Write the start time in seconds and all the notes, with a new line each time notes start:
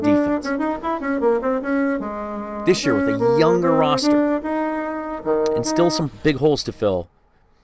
0.00 D4
0.43 C#4
0.58 D#4
0.82 E4
1.00 C#4
1.20 A#3
1.41 C4
1.61 C#4
1.99 G#3
2.82 C#4
3.19 A#3
3.61 C4
4.01 D4
4.42 D#4
5.24 D#3
5.64 D#4